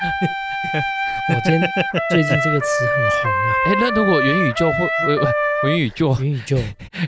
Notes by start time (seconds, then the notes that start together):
0.00 G5
1.94 E5
2.60 D5
3.24 C5
3.88 D5
4.55 E5
5.15 D5